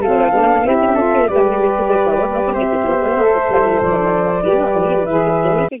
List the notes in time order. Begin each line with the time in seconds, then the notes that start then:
0.00 A3 C4 A4 F5
0.31 B3 D4
0.64 C4 E4 G4 E5
0.94 F4 A4
1.27 G3 G4 B4 D5
2.53 C4 C5 E5
2.85 B3
3.17 A3 A4
3.49 G3
3.81 F3 D5
4.42 G3 G4 B4
4.74 F3
5.05 E3 G#4 E5